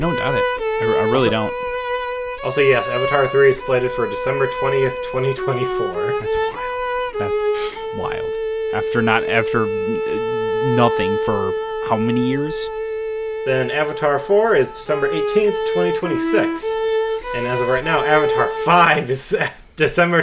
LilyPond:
\new Staff \with { instrumentName = "violin" } { \time 4/4 \tempo 4 = 101 b'4 a'4 b'2 | cis''2 b'2~ | b'4 fis'4 gis'8 a'8 b'4 | gis'4 a'2.~ |
a'1~ | a'1~ | a'4 gis'4 a'4 e'4 | a'4 b'4 a'2 | }